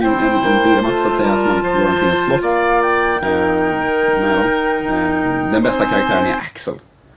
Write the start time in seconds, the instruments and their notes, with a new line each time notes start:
0.00 bassoon C4, clarinet E4, oboe C5, flute G5
0.42 bassoon A#3
0.81 bassoon A3, clarinet F4, flute A5
1.22 bassoon G3, oboe A#4
1.62 bassoon F3, oboe C5
2.42 bassoon A#3, oboe D5, flute F5
2.81 flute G5
3.20 bassoon D#3, clarinet D#4, oboe A#4
4.83 bassoon D#4
5.62 bassoon C4, oboe C5, flute G#5